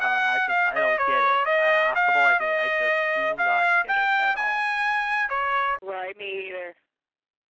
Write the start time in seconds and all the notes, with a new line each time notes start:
0.00 F#5
0.48 F5
0.74 D#5
0.98 C#5
1.45 D#5
1.94 F5
2.40 D#5
3.37 F5
3.88 G5
4.35 G#5
5.29 C#5